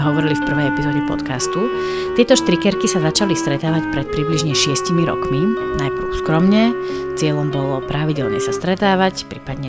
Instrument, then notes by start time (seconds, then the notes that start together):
clarinet
0.00 D4
1.35 F#4
2.26 E4
2.68 F#4
3.15 E4
3.61 D#4
4.04 G#4
4.47 F#4
8.17 G4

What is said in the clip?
hovorili v prvej epizóde podcastu. Tieto štrikerky sa začali stretávať pred približne 6 rokmi, najprv skromne, cieľom bolo pravidelne sa stretávať, prípadne